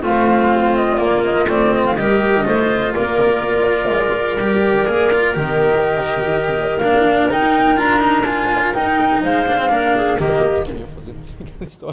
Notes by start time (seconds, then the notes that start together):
0.00 A3 C4 F4 F5
0.76 D#5
0.97 A#3 D5
1.24 D#5
1.47 A3 C4 D5
1.73 D#5
1.85 F5
1.95 G3 G4 A#4 D#5
2.44 A3 F4 C5
2.94 A#3 A#4 D5
3.89 G#3
4.36 G3 G4
4.86 A#3 G#4
5.12 F4
5.34 D#3 G4 D#5
6.78 A#3 D4 F5
7.29 D#4 G5
7.76 D4 F4 A#5
7.99 D#4
8.24 F4 G#5
8.73 D#4 G5
9.22 G#3 C5 F5
9.47 D4
9.57 C4
9.69 A#3 D4 A#4
9.96 G#4
10.18 D#3 A#3 G4 D#5